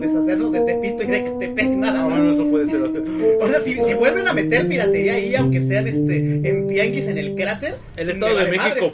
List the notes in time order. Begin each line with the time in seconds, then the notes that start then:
0.00 D#4
0.53 A#3
1.05 B3
1.60 C4
2.13 D4
2.66 D#4
3.19 A3
3.76 A#3
4.29 D#3
4.56 F3
4.81 G3
5.37 C3
5.90 D3
6.43 G3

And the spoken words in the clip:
deshacernos de Tepito y de Catepec, nada Ah, más. bueno, eso puede ser. O sea, si, si vuelven a meter piratería ahí, aunque sean este en tianguis en el cráter, El Estado de México madres.